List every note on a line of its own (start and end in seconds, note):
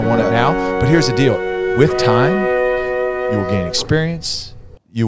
0.00 1.89 F#3
0.00 0.93 C#4
0.00 1.86 A#4
0.00 1.87 F#5
0.93 3.74 F#4
1.86 3.77 B3
1.86 3.74 B4
1.86 3.75 D#5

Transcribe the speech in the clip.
I want it now. But here's the deal: with time, you will gain experience, you